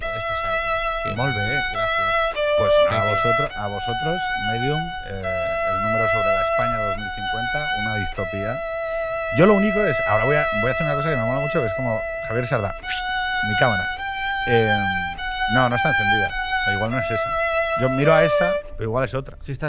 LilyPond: \new Staff \with { instrumentName = "violin" } { \time 4/4 \tempo 4 = 103 e''2 fis''4 e''4 | d''4 e''4 fis''2~ | fis''4 e''2. | fis''2 e''2~ |
e''1~ | e''2 fis''2 | g''2 fis''4 g''4 | fis''4 e''2 d''4 | }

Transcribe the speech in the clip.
todo esto. O sea, que. que Molt bé. Gracias. Pues nada, a Thank you. vosotros, a vosotros, Medium, eh, el número sobre la España 2050, una distopía. Yo lo único es, ahora voy a, voy a hacer una cosa que me mola mucho, que es como Javier Sarda, mi cámara. Eh, no, no está encendida. O sea, igual no es esa. Yo miro a esa, pero igual es otra. Sí, está